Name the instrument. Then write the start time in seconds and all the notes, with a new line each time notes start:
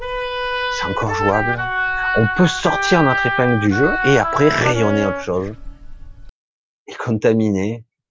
oboe
0.00 B4
1.07 A4
1.32 G4
1.57 F#4
2.64 G4
3.70 F#4
4.22 E4
4.62 D4
4.73 C#4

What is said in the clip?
C'est encore jouable on peut sortir notre épingle du jeu et après rayonner autre chose et contaminer,